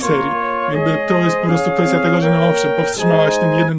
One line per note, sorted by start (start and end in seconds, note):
0.00 0.75 A#3
0.00 0.73 F4
0.00 0.37 A#4
0.00 0.73 C#5
0.38 1.12 C#5
0.73 1.47 G#3
0.73 2.22 G#4
0.73 1.48 D#5
1.13 1.47 C5
1.47 1.84 C#4
1.47 2.95 C#5
1.47 2.21 F5
1.84 2.20 C4
2.20 2.94 A#3
2.20 2.96 A#4
2.20 2.95 G5
2.96 3.70 G#3
2.96 3.70 D#4
2.96 3.70 C5
2.96 3.70 G#5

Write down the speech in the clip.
serii. Jakby to jest po prostu kwestia tego, że no owszem, powstrzymałaś ten jeden